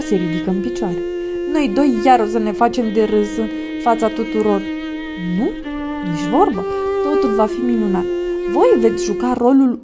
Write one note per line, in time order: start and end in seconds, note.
0.00 0.47 D#4
0.47 2.80 F4
2.80 5.61 D#4
5.64 6.53 D4
6.53 7.47 G4
7.47 9.35 F4